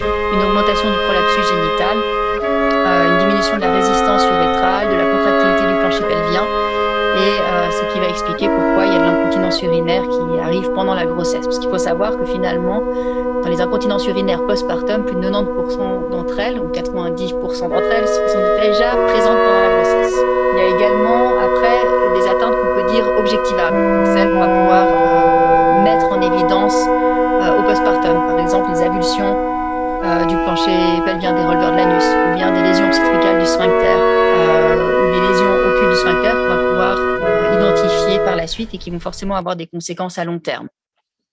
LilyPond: <<
  \new Staff \with { instrumentName = "flute" } { \time 4/4 \tempo 4 = 50 dis''2 e''4 fis''4 | e''4 dis''2 e''4 | fis''1~ | fis''2~ fis''8. dis''4 e''16~ |
e''8. dis''2. e''16~ | e''16 fis''8 g''4 fis''2~ fis''16~ | fis''4 gis''4 fis''4 e''4~ | e''4 dis''2 e''4 | }
  \new Staff \with { instrumentName = "oboe" } { \time 4/4 c''2 cis''4 dis''4 | cis''4 c''2 ais'4 | b'1~ | b'2.~ b'8. cis''16~ |
cis''8. b'2.~ b'16~ | b'1~ | b'2~ b'8 a'8 gis'4 | cis''4 b'2. | }
  \new Staff \with { instrumentName = "clarinet" } { \time 4/4 gis'2. a'4 | gis'2. e'4 | dis'1~ | dis'2~ dis'8. gis'4 fis'16~ |
fis'2.~ fis'8. e'16~ | e'4.~ e'16 dis'2~ dis'16~ | dis'4 e'4 dis'4 e'4 | fis'2. gis'4 | }
  \new Staff \with { instrumentName = "bassoon" } { \time 4/4 gis2 cis'4 c'4 | cis'4 gis2 cis'4 | b1~ | b2.~ b8. ais16~ |
ais8. b2. g16~ | g16 fis8 e4 b2~ b16~ | b4 e'4 b4 cis'8 b8 | ais4 b4 b,4 e4 | }
>>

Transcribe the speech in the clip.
une augmentation du prolapsus génital euh, une diminution de la résistance urétrale, de la contractilité du plancher pelvien, et euh, ce qui va expliquer pourquoi il y a de l'incontinence urinaire qui arrive pendant la grossesse. Parce qu'il faut savoir que finalement, dans les incontinences urinaires postpartum, plus de 90% d'entre elles, ou 90% d'entre elles, sont déjà présentes pendant la grossesse. Il y a également après des atteintes qu'on peut dire objectivables, donc celles qu'on va pouvoir euh, mettre en évidence euh, au postpartum, par exemple les avulsions euh, du plancher pelvien des releveurs de l'anus ou bien des lésions obstétricales du sphincter euh, ou des lésions occultes du sphincter qu'on va pouvoir euh, identifier par la suite et qui vont forcément avoir des conséquences à long terme.